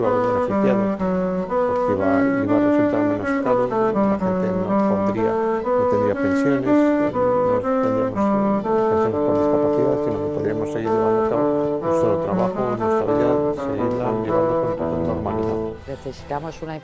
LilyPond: \new Staff \with { instrumentName = "bassoon" } { \time 4/4 \tempo 4 = 122 b4 g4 fis4 b4 | cis'4 d'4. cis'8 b8 a8 | g8 fis4 g4 a4 b8~ | b8 cis'4 d'4 b4 c'8~ |
c'8 g4 a4 d4.~ | d2 a4 d4 | e4 fis8 gis8 a8 d4 cis8 | b,8 a,8 e4 e,4 a,4 | }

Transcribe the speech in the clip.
iba a ver beneficiado porque iba, iba a resultar menos caro, la gente no pondría no tendría pensiones, eh, no tendríamos eh, pensiones por discapacidad, sino que podríamos seguir llevando a cabo nuestro trabajo, nuestra vida, seguirla llevando con total normalidad. Necesitamos